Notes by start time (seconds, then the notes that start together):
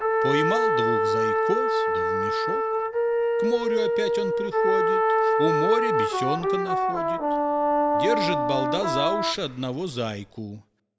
0.00 A4
2.92 A#4
4.51 A4
6.12 F#4
6.42 G4
6.68 F#4
6.94 E4
7.20 D4
8.82 E4